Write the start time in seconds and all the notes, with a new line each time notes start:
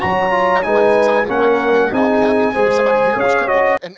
0.00 F#3 F#4 C#5 A#5
0.30 F4
0.62 G#3 D#4 B4 G#5
1.27 A#3 C#4 A#4 F#5
1.91 C4 D#4 G#4 G#5
2.52 G#3 G#4 C5
3.15 C#4 C#5 F5
3.47 F#4 D#5